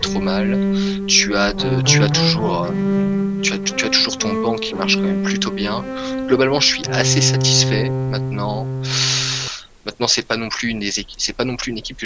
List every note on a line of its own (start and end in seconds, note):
0.01 1.59 G3
1.59 1.85 C3
1.86 2.11 D3
2.11 2.38 E3
2.38 2.65 F3
2.65 3.69 G3
3.69 4.20 C4
4.20 4.72 A3
4.75 5.80 G3
5.80 6.84 C4
6.84 9.47 C3